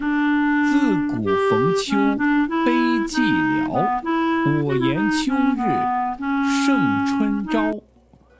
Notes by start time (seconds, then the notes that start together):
0.00 D4
1.23 G4
1.86 C#4
2.16 D4
2.47 E4
3.10 D#4
3.70 B3
4.02 E4
4.66 F#4
4.79 E4
4.93 D#4
5.25 C#4
5.55 B3
6.18 C#4
7.43 D#4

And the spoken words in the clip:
自古逢秋悲寂寥，我言秋日胜春朝。